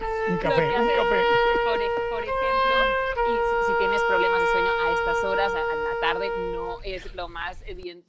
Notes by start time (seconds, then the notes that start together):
0.00 A4
0.43 A#4
2.26 C5
3.15 A#4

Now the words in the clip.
Un café, un café. Por, ejemplo, y si, tienes problemas de sueño a estas horas, en la tarde, no es lo más